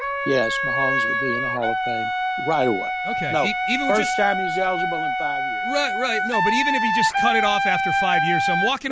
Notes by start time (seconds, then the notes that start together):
0.00 C#5
1.61 F#5
6.31 A5
7.13 G5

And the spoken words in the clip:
yes, Mahomes would be in the Hall of Fame right away. Okay. No, even first just time he's eligible in five years. Right, right. No, but even if he just cut it off after five years, so I'm walking